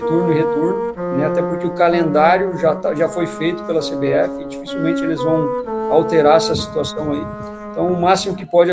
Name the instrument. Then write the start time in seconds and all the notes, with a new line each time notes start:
bassoon
0.00 A#3
0.95 F3
1.90 F#3
2.83 G#3
3.75 C#3
4.65 C#4
5.16 B3
5.65 A3
6.56 G#3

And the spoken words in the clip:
turno e retorno, né? até porque o calendário já, tá, já foi feito pela CBF e dificilmente eles vão alterar essa situação aí. Então, o máximo que pode